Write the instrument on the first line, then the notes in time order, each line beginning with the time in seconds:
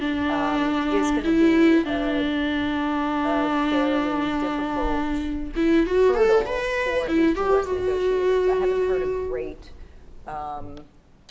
viola
0.00 D4
1.24 E4
1.84 D4
5.55 E4
5.86 F#4
6.14 A4
6.45 B4
7.07 E4
7.35 G4
7.65 F#4